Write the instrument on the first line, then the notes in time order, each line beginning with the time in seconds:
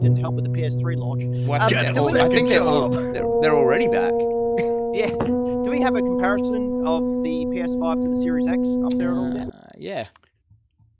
tuba
0.00 B2
2.11 B3
3.16 A#3
5.25 B3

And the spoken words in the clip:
didn't help with the PS3 launch. well, I um, think, get they're, a al- I think they're, al- job. they're they're already back. Yeah. Do we have a comparison of the PS5 to the Series X up there at all? Uh, yeah.